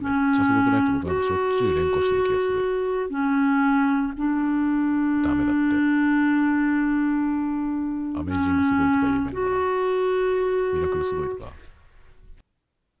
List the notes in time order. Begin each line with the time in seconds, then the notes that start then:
0.00 C#4
1.05 F#4
3.09 C#4
4.17 D4
8.26 C#4
9.32 F#4